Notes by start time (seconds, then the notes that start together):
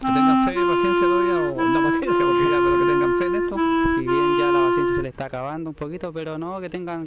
0.01 C4
0.52 F4
1.54 E4
2.03 F4
3.53 E4
4.04 F4